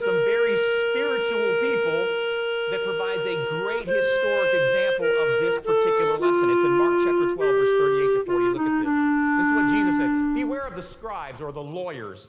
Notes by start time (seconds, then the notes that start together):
0.00 A#4
3.86 C5
5.00 A#4
5.64 A4
6.19 F4
7.37 G4
8.26 F4
8.55 D#4
8.83 D4